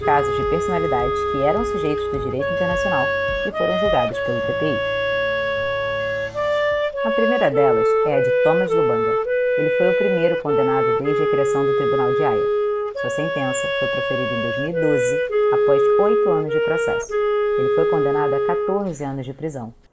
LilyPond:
\new Staff \with { instrumentName = "clarinet" } { \time 4/4 \tempo 4 = 102 gis'1 | cis''2 dis''4 cis''4~ | cis''2~ cis''8. d''4 cis''16~ | cis''8. a'4 b'4 a'4 b'16~ |
b'4.~ b'16 a'4 gis'4~ gis'16~ | gis'2 cis''2~ | cis''4 b'4 gis'2 | ais'4 gis'2. | }